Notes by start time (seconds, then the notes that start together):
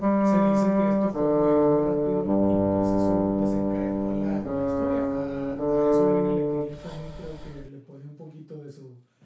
0.00 G3
1.13 D3
2.24 G2
4.43 C#3
5.57 D3